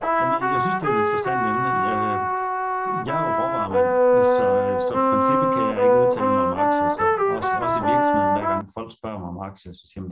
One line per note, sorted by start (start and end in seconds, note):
0.02 0.41 E4
0.41 0.82 F#4
0.84 1.24 G#4
1.24 3.07 F#4
3.07 3.69 E4
3.72 4.92 B3
4.92 5.74 C4
5.75 6.16 B3
6.18 6.55 C4
6.55 6.97 D4
6.98 7.17 A4
7.17 7.38 G4
7.42 7.61 F#4
7.61 7.82 E4
7.83 8.41 D4
8.41 8.61 E4